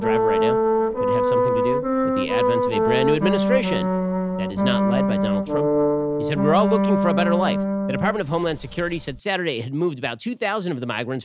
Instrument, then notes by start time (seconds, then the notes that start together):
bassoon
0.00 A3
0.93 B3
1.81 C4
2.26 B3
2.70 A3
3.19 G3
3.61 F#3
4.55 G3
5.45 D3
6.34 G3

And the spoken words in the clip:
driver right now? Could it have something to do with the advent of a brand new administration that is not led by Donald Trump? He said, We're all looking for a better life. The Department of Homeland Security said Saturday it had moved about 2,000 of the migrants